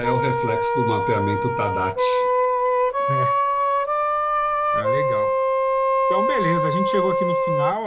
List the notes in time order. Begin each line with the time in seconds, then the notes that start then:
0.02 A#4
1.95 B4
2.91 C#5
3.85 D5
4.83 C5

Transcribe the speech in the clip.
é o reflexo do mapeamento TADAT. É. Ah, legal. Então, beleza, a gente chegou aqui no final,